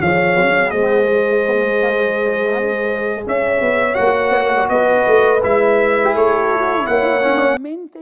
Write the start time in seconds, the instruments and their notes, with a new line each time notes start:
0.00 tuba F3, trombone G#4, horn C#5, trumpet F5
0.35 tuba F#3
0.70 tuba G#3, horn C5, trumpet D#5
3.26 tuba C#4, horn C#5, trumpet E5
3.60 tuba B3
3.93 tuba A#3, trombone F#4, trumpet F#5
4.68 tuba B3, horn B4, trumpet D#5
5.07 tuba A3
5.42 tuba G#3, trombone E4, trumpet E5
6.14 tuba A3, horn A4, trumpet C#5
6.86 tuba A#3, horn C#5, trumpet F#5
7.21 trombone C#4